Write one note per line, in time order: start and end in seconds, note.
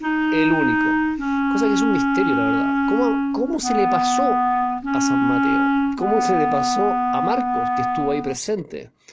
0.00 1.17 D#4
1.17 3.57 C#4
3.61 4.81 B3
4.82 5.97 C#4
5.97 8.37 B3